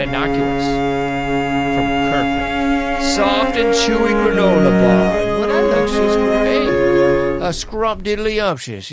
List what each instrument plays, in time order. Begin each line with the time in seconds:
0.00 cello C#3, viola C#4, clarinet G#4, violin F5
2.38 cello C#4
3.14 cello C4
3.53 cello A#3, clarinet A#4
3.92 cello G#3
4.32 cello F#3, violin D#5
5.09 cello G#3, clarinet G#4
5.49 viola C4, violin C#5
5.69 viola A#3
5.88 viola C4, violin D#5
6.65 cello C#3, viola F4, violin C#5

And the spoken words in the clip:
innocuous from Kirkland. Soft and chewy granola bars. Well, that looks just great. A scrump diddly umptious.